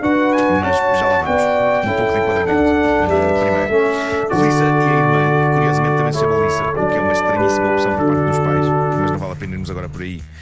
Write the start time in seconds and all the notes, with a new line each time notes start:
0.00 D4 F#4 B4 F#5
0.32 G#5
0.63 C#4 C#5 A5
1.25 B3 D5 G5
1.85 C#4 E4 A4
2.46 D4 F#5
3.07 G3 B4 E5
3.68 A3 C#4 A4
4.28 D3 F#4 D5
6.13 A3 E4 C#5
6.75 F#3 D4 D5
7.36 G3 B4
7.65 G4
7.96 D3 F#4 A4